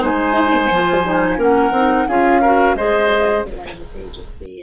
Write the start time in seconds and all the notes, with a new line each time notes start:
0.00 G#3 D#4 C5 G#5
0.70 F3 F4
1.03 D#4
1.37 A#3 C#4 A#4 F#5
1.71 C4 D#4
2.08 C#4 F4 G#4 F5
2.41 F#4 A#4
2.74 G#3 G#4 C5 D#5